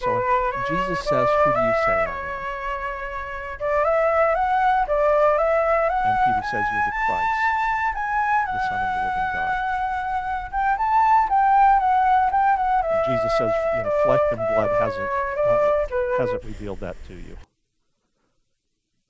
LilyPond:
\new Staff \with { instrumentName = "flute" } { \time 4/4 \tempo 4 = 117 b'4 cis''4 d''4 e''4 | cis''2. d''8 e''8~ | e''8 fis''4 d''4 e''4 fis''8~ | fis''8 gis''4 a''2 gis''8~ |
gis''8 fis''2.~ fis''8~ | fis''8 g''8 a''4 g''4 fis''4 | g''8 fis''8 e''2 d''4 | e''8 d''8 cis''4 d''4 b'4 | }